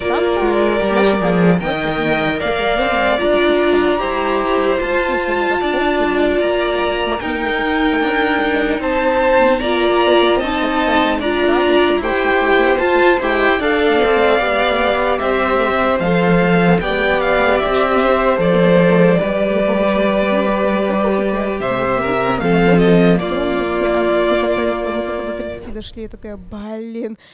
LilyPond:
<<
  \new Staff \with { instrumentName = "violin" } { \time 4/4 \tempo 4 = 75 d''2 g''4 f''4 | ais''2 a''2 | ais''4 g''2 a''4 | ais''4 a''4 ais''4 g''4 |
a''8 g''8 f''2 e''4 | f''4 g''8 f''8 e''4 d''4~ | d''2. e''4 | f''8 dis''8 d''2. | }
  \new Staff \with { instrumentName = "violin" } { \time 4/4 ais'2 dis''4 d''4~ | d''4 c''2 d''4~ | d''4 ais'2 c''4 | d''4 dis''4 d''4 c''4~ |
c''4 d''2 c''4~ | c''4 d''4. c''4. | b'2. c''8 ais'8 | a'4 f'2. | }
  \new Staff \with { instrumentName = "viola" } { \time 4/4 f'4 g'8 gis'8 ais'2 | f'4 g'4 f'2~ | f'4 dis'2. | f'4 dis'4 f'4 g'4 |
f'8 g'8 a'4 g'2 | a'4 g'2 a'4 | g'1 | c'4 ais2. | }
  \new Staff \with { instrumentName = "cello" } { \time 4/4 ais8 gis8 g8 f8 dis4 ais8 c'8 | d'4 e'4 f'4 d'4 | ais4 dis'4 d'4 c'4 | ais4 c'4 d'4 e'4 |
f'8 e'8 d'8 c'8 b4 c'4 | f4 b4 c'4 f4 | g2. c4 | f4 ais2. | }
>>